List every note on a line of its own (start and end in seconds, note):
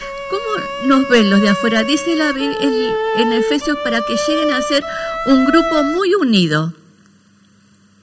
0.00 2.37 C#5
2.38 3.58 A4
3.60 4.80 D5
4.80 5.98 E5